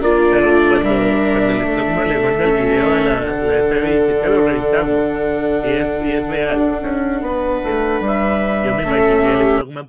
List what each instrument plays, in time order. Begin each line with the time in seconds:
0.00 bassoon A#3, viola D4 F4, trumpet D5
0.42 bassoon A3
0.82 bassoon G3, viola A#4, trumpet E5
1.62 bassoon A3, viola A4
2.42 viola C#4
3.20 bassoon D3, viola D4, trumpet F#5
6.44 bassoon D4
6.81 bassoon C#4
7.21 bassoon B3, viola B4
7.63 bassoon A3
8.00 bassoon G3
8.06 trumpet E5
8.82 bassoon A3, viola C#4 A4
9.23 viola G4